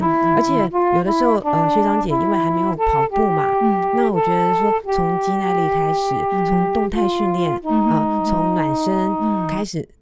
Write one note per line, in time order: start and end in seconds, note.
0.00 0.68 E4
0.69 1.03 F4
1.03 1.38 E4
1.41 2.07 D4
2.07 2.76 E4
2.76 3.08 A4
3.08 4.12 G4
4.12 4.81 A4
4.83 6.90 G4
6.90 7.59 F4
7.60 9.64 D#4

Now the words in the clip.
嗯嗯、而且有的时候，呃，学长姐因为还没有跑步嘛，嗯，那我觉得说从肌耐力开始，从、嗯、动态训练，啊，从暖身开始。